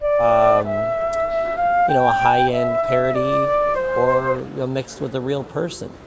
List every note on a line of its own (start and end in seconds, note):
0.00 0.62 D5
0.64 1.56 E5
1.56 1.88 F5
1.88 2.50 G5
2.51 3.14 E5
3.14 3.74 D5
3.74 4.37 C5